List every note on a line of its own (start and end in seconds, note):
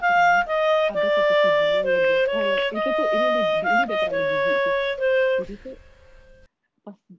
0.00 0.45 F5
0.46 0.91 D#5
0.93 1.84 D5
1.84 2.27 C5
2.27 2.72 C#5
2.73 3.63 D#5
3.63 3.86 F5
3.87 4.10 D#5
4.10 4.98 C#5
4.98 5.43 C5